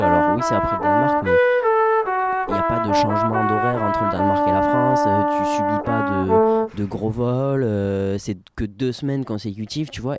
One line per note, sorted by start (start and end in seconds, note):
0.00 0.38 D4
0.38 0.80 E4
0.82 1.24 D4
1.25 1.62 B4
1.62 2.04 A4
2.05 2.47 F#4
2.50 2.88 E4
2.88 3.09 D4
3.09 3.30 E4
3.33 3.75 F#4
3.76 4.16 E4
4.16 5.84 D4
5.85 6.26 C#4
6.26 6.68 A3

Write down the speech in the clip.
Alors oui, c'est après le Danemark, mais il n'y a pas de changement d'horaire entre le Danemark et la France. euh, tu subis pas de, de gros vols. euh, c'est que deux semaines consécutives, tu vois.